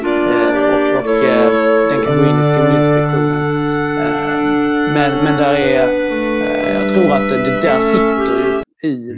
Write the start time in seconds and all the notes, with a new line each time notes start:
0.00 A#3 D4 F4 D5
0.52 G4
1.02 A3 E4 A4 C#5
2.04 D3 D4 D5
3.08 F#5
4.10 D4
5.10 C#4
5.61 B3 B4
6.10 A3
6.61 G3 E5
7.63 A3 C#4 A4
8.16 G4